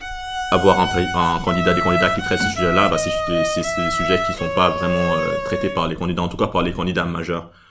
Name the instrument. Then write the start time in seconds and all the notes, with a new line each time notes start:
violin
0.00 F#5
1.46 E5
2.18 F#5
2.55 E5
2.91 D#5
3.63 E5
4.38 C#5